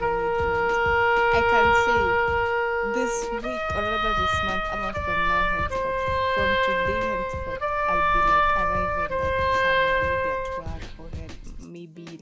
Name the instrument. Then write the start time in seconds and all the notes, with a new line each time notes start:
oboe
0.00 A#4
3.42 D#5
4.93 D5
5.70 C5
7.60 D5
9.09 C5